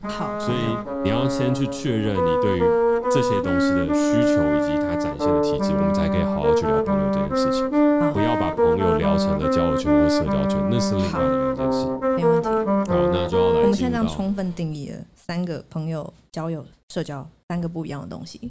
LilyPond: \new Staff \with { instrumentName = "bassoon" } { \time 4/4 \tempo 4 = 140 gis2 cis2~ | cis4 b4 ais4 b4 | cis'4 d'2. | d4 g2 ais8 a8 |
g4 c'4 d'4 dis'4 | ais8 a8 g4 c'4 d'4 | g2 c'4 c4 | c'8 ais8 a8 g8 f4 ais4 | }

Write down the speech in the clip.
好，所以你要先去确认你对于这些东西的需求以及它展现的体质，我们才可以好好去聊朋友这件事情。不要把朋友聊成了交友圈或社交圈，那是另外的两件事。没问题。好，那就要来。我们现在这样充分定义了三个朋友、交友、社交三个不一样的东西。